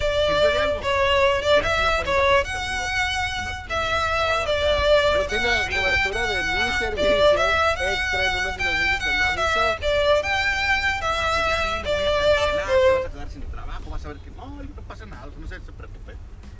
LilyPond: \new Staff \with { instrumentName = "violin" } { \time 4/4 \tempo 4 = 147 d''2 cis''4. d''8 | e''4 cis''4 fis''2~ | fis''4 e''2 d''4~ | d''4 fis''4 g''4 fis''4~ |
fis''4 d''4 e''4 fis''4~ | fis''4 g''4 fis''4 e''4 | d''4 g''2 e''4~ | e''4 d''2 c''4 | }